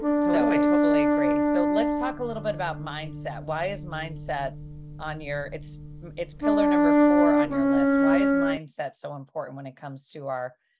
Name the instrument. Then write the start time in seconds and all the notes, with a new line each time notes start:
bassoon
0.00 D4
2.12 D3
6.40 D4
7.49 C#4